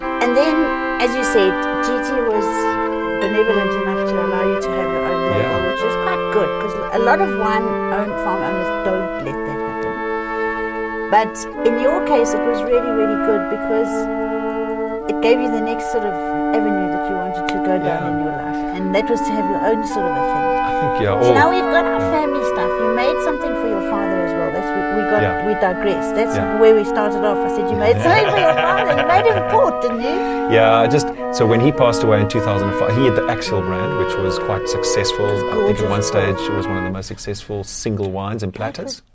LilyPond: <<
  \new Staff \with { instrumentName = "flute" } { \time 4/4 \tempo 4 = 52 c''4 d''4 c''4 d''4 | e''4 d''2 e''4 | cis''2 d''4 e''4~ | e''4 fis''2.~ |
fis''16 a''4 g''4 fis''8 e''8 d''8.~ | d''16 e''4 fis''4 e''4 fis''8.~ | fis''16 dis''4.~ dis''16 fis''4 dis''4~ | dis''4 cis''4 b'4 cis''4 | }
  \new Staff \with { instrumentName = "oboe" } { \time 4/4 g'2 a'8 c''4 b'8 | c''2 b'8 a'8 b'4 | a'2 gis'8 fis'8 e'4 | a'1~ |
a'4~ a'16 b'4 cis''4 b'8.~ | b'8. a'2 g'8 fis'8.~ | fis'1 | b'4 ais'4 b'4. ais'16 gis'16 | }
  \new Staff \with { instrumentName = "clarinet" } { \time 4/4 e'4 d'4 e'4 g'4~ | g'4 a'4 g'4 e'4~ | e'2 d'4 cis'4~ | cis'4 d'2.~ |
d'2~ d'16 cis'4 fis'8.~ | fis'16 e'4 d'4 cis'4.~ cis'16~ | cis'16 b4.~ b16 cis'4 b8 cis'8 | dis'8 e'8 fis'2 gis'8 e'8 | }
  \new Staff \with { instrumentName = "bassoon" } { \time 4/4 c'4 b4 a4 g4 | c'4 f4 g4 gis4 | a2 b4 cis'4 | a4 d'2.~ |
d'16 cis'4 b4 ais4 b8.~ | b16 cis'4 d'4 a4 ais8.~ | ais16 b4.~ b16 ais4 b8 ais8 | b4 fis8 e8 dis8 b,8 e8 cis8 | }
>>